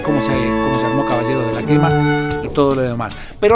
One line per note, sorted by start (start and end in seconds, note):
0.00 1.64 A3
0.00 1.64 E4
0.00 1.60 C#5
0.00 1.66 A5
1.64 2.44 D3
1.64 2.44 D4
1.64 2.48 A4
1.64 2.46 F#5